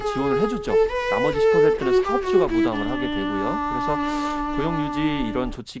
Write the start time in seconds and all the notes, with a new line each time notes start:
0.00 G#4
0.68 A4
0.89 B4
1.33 A4
1.80 F#4
2.04 G4
2.22 F#4
2.49 E4
2.71 D4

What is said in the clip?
지원을 해주죠. 나머지 10%는 사업주가 부담을 하게 되고요. 그래서 고용 유지 이런 조치